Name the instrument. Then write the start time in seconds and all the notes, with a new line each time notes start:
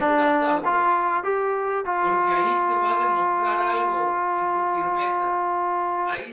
trombone
0.00 D4
0.64 F4
1.23 G4
1.85 F4